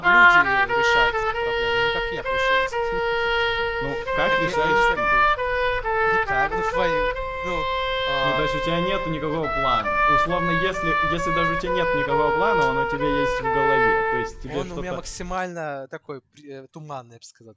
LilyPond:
\new Staff \with { instrumentName = "oboe" } { \time 4/4 \tempo 4 = 134 f'4 g'8 ais'4 a'8 ais'4~ | ais'4 c''4 ais'2~ | ais'4 c''4 ais'4 d''4 | b'4 a'4 g'8 a'8 b'4 |
c''1~ | c''4 e''4 d''4 cis''4 | d''4 cis''4 b'4 ais'4~ | ais'4 b'4 a'2 | }